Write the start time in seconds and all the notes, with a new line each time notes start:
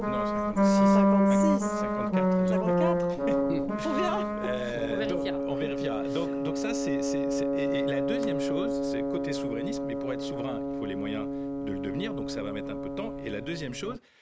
0.00 G#3
0.55 G3
1.58 G#3
2.11 F#3
2.63 F3
3.15 C#3
3.67 G#3
4.74 C#3